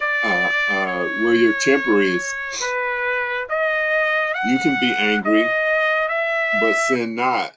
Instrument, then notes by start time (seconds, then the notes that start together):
trumpet
0.00 D5
0.86 C#5
2.60 B4
3.49 D#5
4.34 F#5
5.24 D#5
6.08 E5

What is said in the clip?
uh, uh, where your temper is. You can be angry, but sin not.